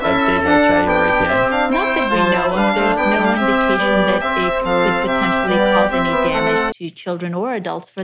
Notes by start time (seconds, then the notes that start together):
0.00 C#4 E4 A4 E5
0.44 D4 F#5
0.84 B3 G4 G5
1.26 C4 E5
1.50 D4 F5
1.70 E4 C5 G5
2.09 F3 F4 A5
2.33 E4
2.50 G3 B4 F5
2.57 D4
2.75 A3 C5
2.95 B3 G4 G5
3.17 G3
3.24 F5
3.35 C4 E5
3.78 G3 B3 D5
4.20 C4 E5
4.64 F3 A4 F5
5.03 C3 G4 E5
5.47 G3 B3 D5
5.89 C4 E5
6.10 B3
6.30 A3 A4 F#5